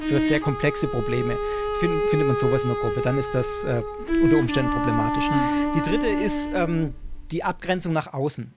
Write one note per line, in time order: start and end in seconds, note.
0.00 0.41 D#4
0.41 4.06 G#4
4.08 4.47 E4
4.47 6.90 D4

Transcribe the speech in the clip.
für sehr komplexe Probleme. Find, findet man sowas in der Gruppe, dann ist das äh, unter Umständen problematisch. Hm. Die dritte ist ähm, die Abgrenzung nach außen.